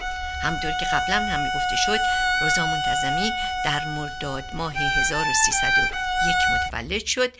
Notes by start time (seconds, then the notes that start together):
0.00 F#5
4.73 G5
5.12 A5
5.52 G5
5.92 F#5